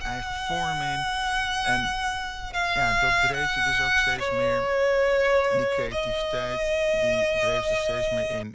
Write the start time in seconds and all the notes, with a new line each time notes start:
0.00 F#5
2.53 F5
3.33 F#5
4.19 C#5
5.91 D#5